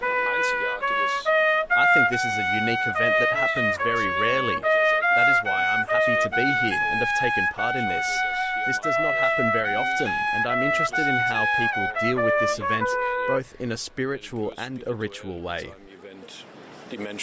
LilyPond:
\new Staff \with { instrumentName = "trumpet" } { \time 4/4 \tempo 4 = 143 b'2 cis''4 dis''4 | f''4 fis''2 dis''4 | e''8 dis''8 cis''2 dis''4 | f''4 fis''4 dis''4 fis''4 |
gis''2 fis''2~ | fis''4 e''2 fis''4 | gis''4 e''4 fis''4 gis''4 | fis''8 e''8 d''4 cis''8 b'4. | }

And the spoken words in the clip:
einzigartiges I think this is a unique event that happens very rarely. That is why I'm happy to be here and have taken part in this. This does not happen very often, and I'm interested in how people deal with this event, both in a spiritual and a ritual way.